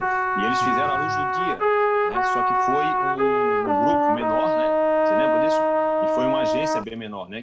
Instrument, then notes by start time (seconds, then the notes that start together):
trombone
0.00 F#4
1.59 G#4
2.14 F#4
3.17 G#4
3.66 D4
4.20 D#4